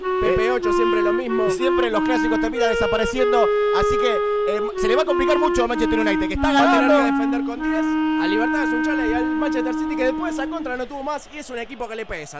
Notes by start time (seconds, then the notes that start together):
0.00 F#4
0.59 F4
1.25 F#4
1.57 F4
1.89 D#4
2.53 A#4
3.15 G#4
4.72 F#4
5.04 F4
5.69 D#4
6.32 C#4
7.55 D#4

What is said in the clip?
Eh, PP8 siempre lo mismo. siempre los clásicos termina desapareciendo, así que eh, se le va a complicar mucho a Manchester United, que está Va a tener ganando. que defender con 10 a Libertad de Sunchale y al Manchester City que después esa contra no tuvo más y es un equipo que le pesa.